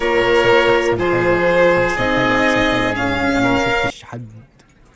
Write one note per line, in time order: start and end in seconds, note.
0.00 0.98 A#3
0.00 1.97 F4
0.00 0.95 A#4
0.00 0.95 C#5
0.98 1.96 F3
0.98 3.43 G#4
0.98 1.96 C5
1.96 2.95 C4
1.96 2.93 D#4
1.96 2.94 D#5
2.93 3.90 C#4
2.93 3.90 F5
3.43 3.90 A#4